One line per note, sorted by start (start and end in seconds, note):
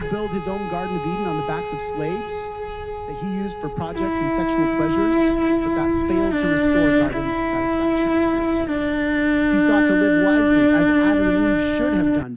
0.01 3.95 G#4
3.95 6.31 E4
6.31 7.10 D4
7.12 8.67 E4
8.67 12.23 D4